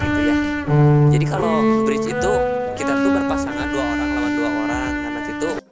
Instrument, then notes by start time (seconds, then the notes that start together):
double bass
0.00 D4
0.67 D3
1.40 A3
2.08 B3
2.77 C#4
3.48 D4